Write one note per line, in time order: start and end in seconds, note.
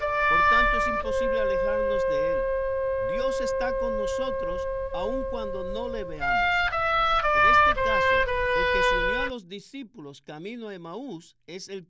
0.00 1.03 D5
1.03 6.20 C5
6.20 6.71 F5
6.71 7.23 E5
7.23 7.74 D5
7.75 8.26 C5
8.26 9.30 B4